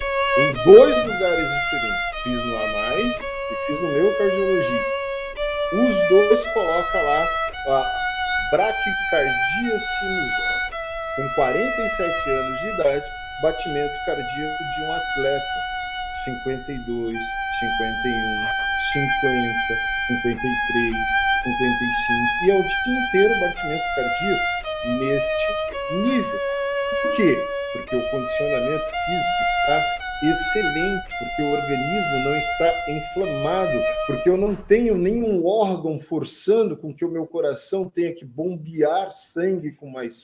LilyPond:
\new Staff \with { instrumentName = "violin" } { \time 4/4 \tempo 4 = 56 cis''8 dis''8 f''4 dis''4 cis''4~ | cis''4 d''4 e''4 fis''4 | g''4 fis''4 e''2 | fis''1 |
g''2. gis''8 g''8 | gis''4 g''4 f''4 dis''4 | cis''2 dis''4 f''4 | fis''4 f''2 dis''4 | }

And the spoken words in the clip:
em dois lugares diferentes. Fiz no A mais e fiz no meu cardiologista. Os dois coloca lá a braquicardia sinusal. Com 47 anos de idade, batimento cardíaco de um atleta 52, 51, 50, 53, 55. E é o dia inteiro o batimento cardíaco neste nível. Por quê? Porque o condicionamento físico está excelente, porque o organismo não está inflamado, porque eu não tenho nenhum órgão forçando com que o meu coração tenha que bombear sangue com mais